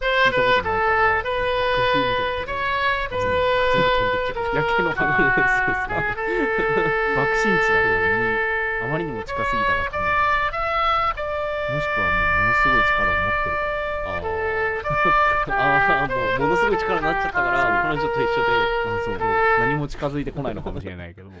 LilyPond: \new Staff \with { instrumentName = "oboe" } { \time 4/4 \tempo 4 = 97 c''8 b'8 a'4 b'2 | cis''4 b'2 ais'4 | fis'4. gis'8 a'2~ | a'2. cis''4 |
d''4 e''4 d''2~ | d''2. a'4 | d''4 g'4 c''8 ais'8 a'8 g'8 | f'4 ais'2 a'4 | }